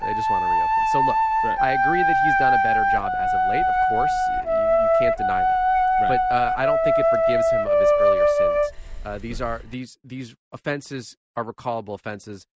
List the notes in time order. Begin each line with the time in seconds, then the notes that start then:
0.00 A5
1.56 G5
3.01 F#5
4.44 E5
5.16 F#5
6.58 E5
7.64 D5